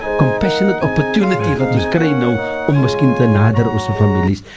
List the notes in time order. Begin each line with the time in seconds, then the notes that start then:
0.00 G#3 D#4 C5 G#5
0.40 A#3 A#4 F#5
0.80 C4 G#4 G#5
1.17 C#4 F4 F5
1.39 G#5
1.57 C4 D#4 F5
1.77 G#5
1.95 A#3 C#4 C#5 F#5
2.36 D#4
2.73 G#3 F4 G#5
3.52 F#3 F#4 A#5
3.93 G#3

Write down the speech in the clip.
compassionate opportunity wat ons kry nou om miskien te nader ons families